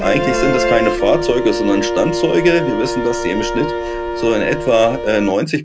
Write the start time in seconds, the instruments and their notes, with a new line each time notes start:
0.00 cello A3, viola F4, violin C5 F5
0.98 cello A#3, violin A#4 D5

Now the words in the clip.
eigentlich sind es keine Fahrzeuge, sondern Standzeuge. Wir wissen, dass die im Schnitt so in etwa äh, 90